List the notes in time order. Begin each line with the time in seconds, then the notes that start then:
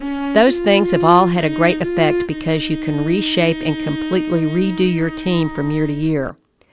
0.00 C#4
0.45 F4
1.35 D#4
1.82 F4
2.28 D#4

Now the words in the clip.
Those things have all had a great effect because you can reshape and completely redo your team from year to year.